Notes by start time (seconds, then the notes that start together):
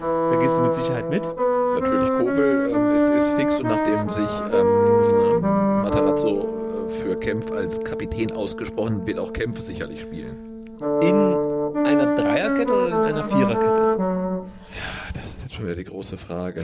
0.00 E3
1.36 B3
1.79 C4
2.24 C#4
2.71 D4
3.62 D#4
4.05 G#3
4.50 A#3
5.41 G3
5.86 D3
6.32 A3
10.80 D3
11.73 D4
12.41 C#4
12.64 B3
12.90 A3
13.09 G#3
13.29 G3
13.52 A3
13.96 F#3